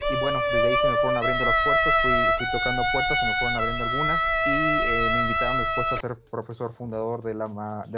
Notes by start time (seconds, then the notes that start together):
0.01 D5
1.21 E5
2.38 F#5
3.58 E5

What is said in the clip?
Y bueno, desde ahí se me fueron abriendo las puertas, fui, fui tocando puertas, se me fueron abriendo algunas y me invitaron después a ser profesor fundador de la, de